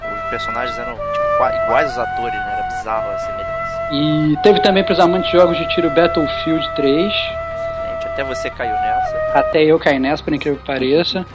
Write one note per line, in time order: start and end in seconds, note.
0.00 0.96 E5
0.97 1.44 D5
1.44 1.88 E5
1.88 2.83 F#5
2.86 4.29 E5
4.32 4.74 F#5
4.74 8.55 E5
8.59 9.05 F#5
9.05 9.53 D#5